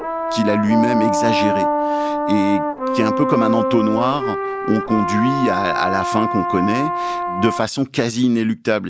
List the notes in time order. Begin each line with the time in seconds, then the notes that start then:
0.00 E4
0.67 D4
2.77 C4
4.17 G4
4.88 F4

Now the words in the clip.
qu'il a lui-même exagérées et qui est un peu comme un entonnoir, on conduit à, la fin qu'on connaît de façon quasi inéluctable.